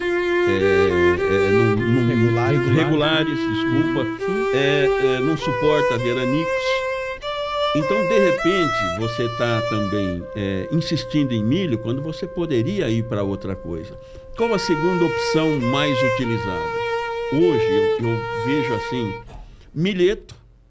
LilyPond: \new Staff \with { instrumentName = "violin" } { \time 4/4 \tempo 4 = 100 f'4 g'8 f'8 g'4 f'4~ | f'4 e'2 g'4~ | g'4 b'4 c''2 | d''4 c''4 e''4 d''4~ |
d''4 c''2.~ | c''1 | ais'2 c''4 ais'4~ | ais'4 a'4 ais'2 | }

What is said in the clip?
é, é, num, num, regulares, regulares, desculpa, uhum, é, é, não suporta veranicos. Então, de repente, você está também é, insistindo em milho quando você poderia ir para outra coisa. Qual a segunda opção mais utilizada? Hoje eu, eu vejo assim: milheto